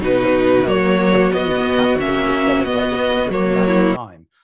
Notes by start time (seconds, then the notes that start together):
0.00 B2 D#4 F#4 B4
0.65 F#3 A#3 C#5
1.31 B3 D#5
1.98 A#3 C#4 E5
2.64 B3 D#5
3.29 F#3 A#3 C#5
3.66 E4